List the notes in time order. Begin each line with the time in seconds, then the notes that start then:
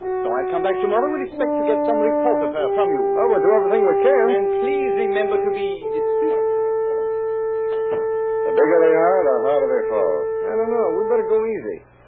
0.01 F#4
1.31 D4
2.57 G4
5.81 A4